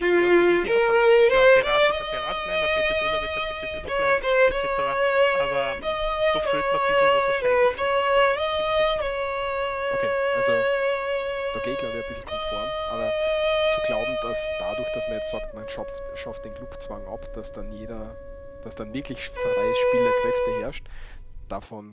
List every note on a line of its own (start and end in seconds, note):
0.00 0.65 F4
0.66 1.29 A#4
1.29 1.61 C5
1.62 1.91 D5
1.91 3.85 D#5
3.87 4.20 C#5
4.22 4.51 C5
4.51 5.80 C#5
5.82 6.45 D#5
6.45 7.41 C#5
7.41 7.74 B4
7.77 8.36 C#5
8.36 9.01 D#5
9.01 12.23 C#5
12.27 15.50 D#5
15.50 19.35 C#5
19.35 20.65 B4